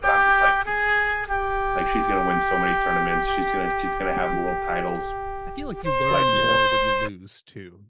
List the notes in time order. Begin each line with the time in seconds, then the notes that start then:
0.02 G4
0.65 G#4
1.28 G4
5.84 C5